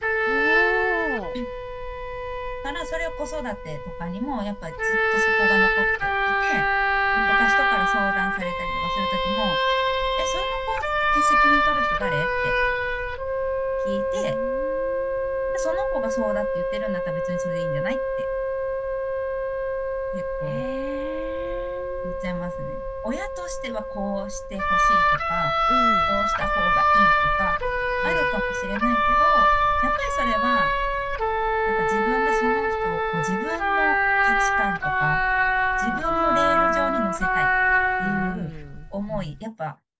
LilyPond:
\new Staff \with { instrumentName = "oboe" } { \time 4/4 \tempo 4 = 50 a'4 b'2. | a'4 g'2 c''4~ | c''4 d''4 b'4 c''4~ | c''1~ |
c''1~ | c''8 d''8 e''4 d''4 b'4 | d''4 cis''4 a'2 | g'4 fis'4 e'4 fis'4 | }